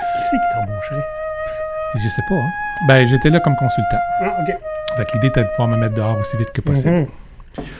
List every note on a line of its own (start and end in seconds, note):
0.00 0.65 F5
0.66 1.95 D#5
1.95 3.25 G#5
3.28 4.59 F5
4.61 5.90 D#5
5.90 6.55 C#5